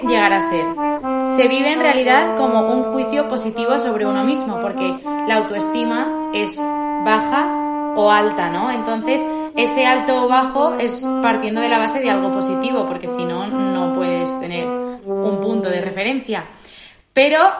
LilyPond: \new Staff \with { instrumentName = "saxophone" } { \time 4/4 \tempo 4 = 120 e'4. d'8 c'4. b8 | a2. ais4 | c'4 ais8 c'8 d'4 dis'4~ | dis'4 d'2.~ |
d'2 dis'4 d'4~ | d'8 c'8 b4 c'4 d'4 | c'2 b4 c'4~ | c'4 b4 g2 | }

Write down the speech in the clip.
llegar a ser. Se vive en realidad como un juicio positivo sobre uno mismo, porque la autoestima es baja o alta, ¿no? Entonces, ese alto o bajo es partiendo de la base de algo positivo, porque si no, no puedes tener un punto de referencia. Pero